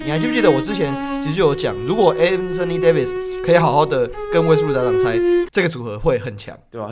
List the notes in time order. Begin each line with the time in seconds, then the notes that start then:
0.00 D#4
0.66 C#4
1.38 F#4
4.12 G#4
4.80 F#4
5.11 F4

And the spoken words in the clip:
你还记不记得我之前其实就有讲，如果 Anthony Davis 可以好好的跟 Westbrook 打挡拆，这个组合会很强，对吧、啊？